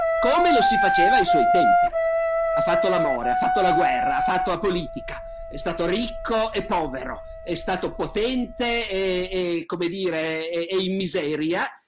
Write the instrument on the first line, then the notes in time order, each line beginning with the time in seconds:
flute
0.00 E5
0.32 F5
0.60 G5
1.25 F5
1.91 E5
3.20 F#5
4.47 E5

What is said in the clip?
come lo si faceva ai suoi tempi ha fatto l'amore, ha fatto la guerra, ha fatto la politica, è stato ricco e povero, è stato potente e, e come dire, e, e in miseria.